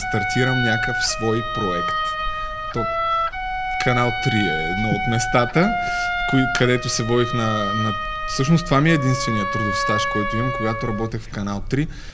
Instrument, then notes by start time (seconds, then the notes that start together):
oboe
0.00 F#5
1.08 D#5
2.75 E5
3.32 F#5
5.53 F5
6.62 D#5
8.86 C#5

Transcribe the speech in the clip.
стартирам някакъв свой проект. То канал 3 е едно от местата, кои, където се водих на, на... Всъщност това ми е единственият трудов стаж, който имам, когато работех в канал 3.